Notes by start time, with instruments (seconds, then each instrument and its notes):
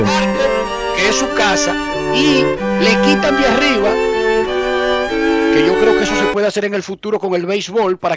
0.00 cello G3, viola G4, violin C5 A#5
0.37 cello A3
0.66 cello A#3, violin D5
0.98 cello C4
1.28 cello D4, violin A5
1.93 cello D3, viola F#4
2.27 violin C5
2.56 cello G3, viola G4, violin B4 G5
3.21 cello C4, violin E5
3.81 viola F#4, violin A4 A5
4.12 cello A3
4.45 cello B3, violin D5 G5
5.08 cello C#4, viola E4, violin A4
5.71 cello D4, viola F#4, violin F#5
6.06 viola G#4, violin B4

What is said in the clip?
Un barco que es su casa y le quitan de arriba, que yo creo que eso se puede hacer en el futuro con el béisbol para